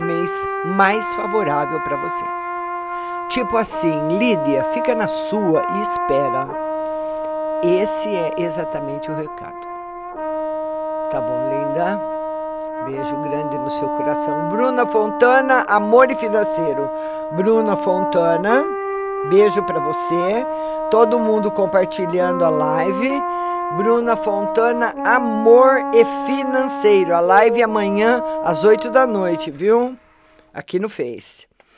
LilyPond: \new Staff \with { instrumentName = "trombone" } { \time 4/4 \tempo 4 = 65 g'4 f'2. | dis'2 f'4 dis'4~ | dis'2 f'4 dis'4~ | dis'2 d'2~ |
d'4 dis'2 d'4 | g'4 f'4 dis'2 | c'4 f'4 dis'4 cis'4~ | cis'4. ais8 dis'2 | }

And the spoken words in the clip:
mês mais favorável para você. Tipo assim, Lídia, fica na sua e espera. Esse é exatamente o recado. Tá bom, linda? Beijo grande no seu coração. Bruna Fontana, amor e financeiro. Bruna Fontana, beijo para você. Todo mundo compartilhando a live. Bruna Fontana, amor e financeiro. A live amanhã às 8 da noite, viu? Aqui no Face.